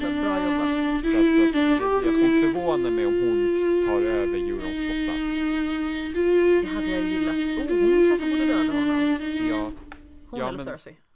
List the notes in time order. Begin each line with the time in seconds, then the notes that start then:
0.00 D4
1.03 E4
1.53 D4
1.79 G4
2.03 E4
2.55 F4
4.59 D#4
6.14 F4
6.64 D#4
7.68 F4
8.19 D#4
8.70 D4
9.19 D#4